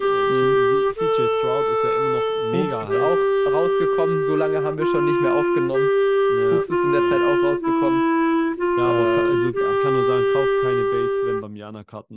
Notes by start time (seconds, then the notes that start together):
0.00 G4
0.95 A4
2.87 G4
4.78 F4
5.70 G4
6.68 F4
7.60 E4
8.56 F4
9.52 G4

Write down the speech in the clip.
Äh, mhm. CJ Stroud ist ja immer noch mega Hoops heiß. ist auch rausgekommen, so lange haben wir schon nicht mehr aufgenommen. Ja. Hoops ist in der ja. Zeit auch rausgekommen. Ja, aber äh, also ja. ich kann nur sagen, kauft keine Base Wembamiana-Karten.